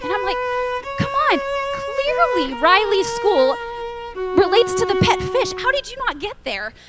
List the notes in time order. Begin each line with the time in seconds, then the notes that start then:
0.00 B4
0.83 C#5
2.07 B4
2.50 A#4
4.14 F#4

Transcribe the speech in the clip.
And I'm like, Come on, clearly Riley's school relates to the pet fish. How did you not get there?